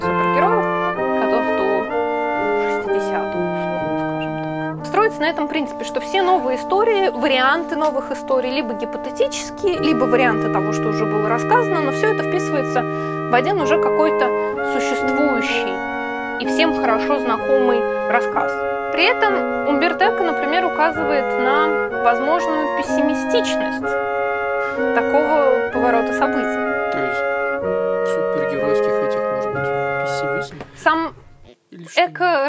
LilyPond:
<<
  \new Staff \with { instrumentName = "trumpet" } { \time 4/4 \tempo 4 = 63 c''8 d''8 dis''4 f''4 g''4~ | g''4 f''2.~ | f''2~ f''16 dis''4.~ dis''16~ | dis''2~ dis''16 c''4 f''8.~ |
f''16 fis''4 gis''2 f''8.~ | f''4 fis''4 f''4 fis''8 ais''8 | gis''4 f''4 fis''4 gis''8 fis''8 | f''4 dis''2 f''4 | }
  \new Staff \with { instrumentName = "horn" } { \time 4/4 a'4 g'8 a'8 ais'2~ | ais'1~ | ais'1~ | ais'2~ ais'16 gis'4.~ gis'16~ |
gis'16 ais'4 gis'4 c''4 cis''8.~ | cis''2 b'4 cis''4 | dis''4 cis''2 dis''4~ | dis''8 cis''4. c''4 cis''4 | }
  \new Staff \with { instrumentName = "trombone" } { \time 4/4 f'4 dis'4 d'4 dis'4~ | dis'4 d'2.~ | d'2~ d'16 g'4.~ g'16~ | g'2~ g'16 dis'4 cis'8.~ |
cis'4~ cis'16 dis'4 gis'4.~ gis'16~ | gis'4 fis'4 gis'4 fis'8 f'8 | dis'4 gis'4 ais'4 gis'4~ | gis'4 ais'4 gis'2 | }
  \new Staff \with { instrumentName = "tuba" } { \time 4/4 f4 c'4 ais8 gis8 g8 f8 | dis4 ais2.~ | ais2~ ais16 dis4.~ dis16~ | dis2~ dis16 gis4 cis'8 c'16~ |
c'16 ais4 c'4 gis4 cis'8.~ | cis'16 b8. ais4 gis4 ais4 | c'4 cis'4 c'8 ais8 c'4 | cis'4 fis4 gis4 cis4 | }
>>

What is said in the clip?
супергероях, годов до 60-х, условно, скажем так. Строится на этом принципе, что все новые истории, варианты новых историй, либо гипотетические, либо варианты того, что уже было рассказано, но все это вписывается в один уже какой-то существующий и всем хорошо знакомый рассказ. При этом Умбертеко, например, указывает на возможную пессимистичность такого поворота событий. То есть в супергеройских этих, может быть, пессимизм? Сам Эко